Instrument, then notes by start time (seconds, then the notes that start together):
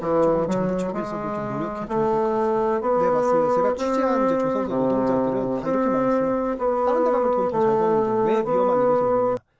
bassoon
0.00 E3
0.47 F#3
0.93 G#3
1.88 A3
2.80 B3
3.78 C4
4.68 C3
5.63 C4
6.58 B3
7.51 A3
8.44 B3